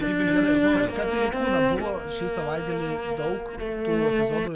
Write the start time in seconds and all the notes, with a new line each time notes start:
0.00 D4
0.88 A#3
1.32 C4
1.80 A#3
3.59 A3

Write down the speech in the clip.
žaidybinis gerai, epizodas. Kad, kad ir į kūną buvo šį savaitgalį daug tų epizodų